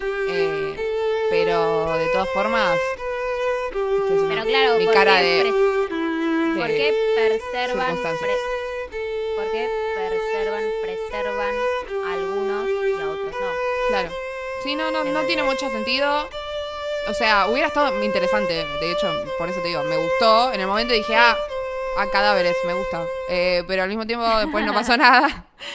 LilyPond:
\new Staff \with { instrumentName = "violin" } { \time 4/4 \tempo 4 = 81 g'4 a'4. b'8 c''4 | b'4 g'4 a'4 g'4 | e'4 a'4 b'2 | a'2. b'4 |
g'2 b'4 c''4~ | c''2 d''2 | c''4 d''4 c''2 | d''4 c''2. | }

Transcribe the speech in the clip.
eh, pero de todas formas... Estoy haciendo Pero claro, mi ¿por, cara de... de- ¿por qué preservan, pre- ¿por qué preservan, preservan a algunos y a otros no? Claro. Sí, no, no, no tiene mucho sentido. O sea, hubiera estado interesante. De hecho, por eso te digo, me gustó. En el momento dije, Sí. ah, a cadáveres, me gusta. Eh, pero al mismo tiempo después no pasó nada.